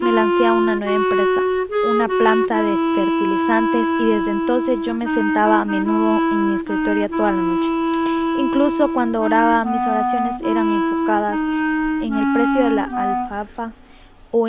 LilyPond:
\new Staff \with { instrumentName = "clarinet" } { \time 4/4 \tempo 4 = 144 f'2 fis'2 | gis'4 fis'4 e'2~ | e'1 | dis'4 e'8 dis'8 e'2 |
dis'4 e'2.~ | e'2 dis'4 b4~ | b4 e'2 dis'4~ | dis'4 cis'2 b4 | }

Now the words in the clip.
me lancé a una nueva empresa, una planta de fertilizantes y desde entonces yo me sentaba a menudo en mi escritorio toda la noche. Incluso cuando oraba mis oraciones eran enfocadas en el precio de la alfalfa o